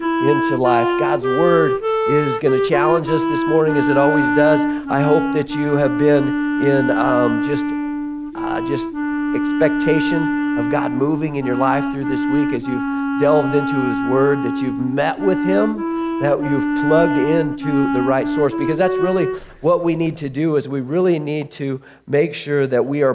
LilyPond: \new Staff \with { instrumentName = "clarinet" } { \time 4/4 \tempo 4 = 99 e'4 f'4 g'4 a'4 | g'8 f'8 e'4 d'2 | cis'4 d'2.~ | d'4.~ d'16 e'4 d'4~ d'16~ |
d'2~ d'8. cis'4 d'16~ | d'8. cis'2.~ cis'16~ | cis'4 d'4 e'4 d'4~ | d'4 cis'4 d'8 e'8 fis'4 | }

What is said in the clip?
into life? God's word is going to challenge us this morning as it always does. I hope that you have been in um, just, uh, just expectation of God moving in your life through this week as you've delved into His Word, that you've met with Him, that you've plugged into the right source. Because that's really what we need to do is we really need to make sure that we are